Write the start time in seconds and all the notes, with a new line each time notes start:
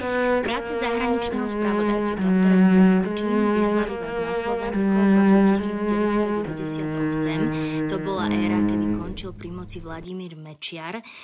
0.00 B3
0.46 A#3
1.31 G#3
2.17 F#3
3.04 G#3
3.86 A#3
4.73 G3
5.58 G#3
6.47 D#3
8.16 G#2